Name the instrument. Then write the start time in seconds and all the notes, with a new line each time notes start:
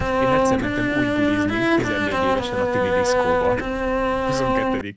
cello
0.00 C4
0.61 D4
1.49 E4
1.83 D4
2.11 C4
2.38 B3
3.59 C4